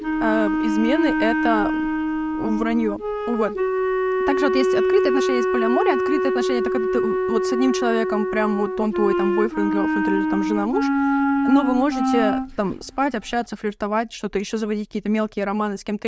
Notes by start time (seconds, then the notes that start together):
0.00 D#4
2.96 G#4
3.54 F#4
8.90 F4
9.50 D#4
10.68 C#4
11.86 C4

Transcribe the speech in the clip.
э, измены— это вранье. Вот. Также вот есть открытые отношения, есть полиамория. Открытые отношения— это когда ты вот с одним человеком прям вот он твой там бойфренд, girlfriend или там жена-муж, но вы можете там спать, общаться, флиртовать, что-то еще заводить какие-то мелкие романы с кем-то